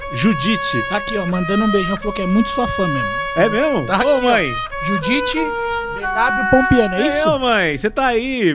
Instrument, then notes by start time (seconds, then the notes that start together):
oboe
0.00 C#5
1.32 D#5
2.01 C#5
3.99 B4
4.36 D#5
4.70 C#5
5.01 B4
5.35 A#4
6.01 F#4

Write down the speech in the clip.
Judite. Tá aqui, ó, mandando um beijão. Falou que é muito sua fã mesmo. É mesmo? Tá Ô, aqui, ó. mãe. Judite Bernábio Pompiano, é isso? Ô, mãe, você tá aí.